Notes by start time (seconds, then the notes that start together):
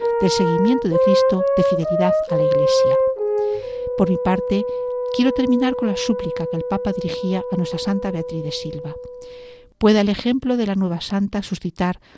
0.00 A#4
0.90 C5
1.35 C#5
1.82 D#5
2.28 C5
3.17 G#4
3.61 B4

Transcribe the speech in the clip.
del seguimiento de Cristo, de fidelidad a la Iglesia. Por mi parte, quiero terminar con la súplica que el Papa dirigía a nuestra Santa Beatriz de Silva. Pueda el ejemplo de la nueva santa suscitar,